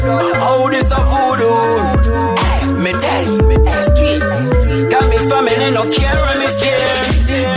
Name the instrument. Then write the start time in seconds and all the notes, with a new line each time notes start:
horn
0.00 C5
0.92 C#5
3.00 B4
3.25 A4
3.73 D5
4.19 C#5
4.42 B4
4.66 A4
6.04 C#5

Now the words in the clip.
How this a voodoo? Me tell you, street. Got me family no care and me scared.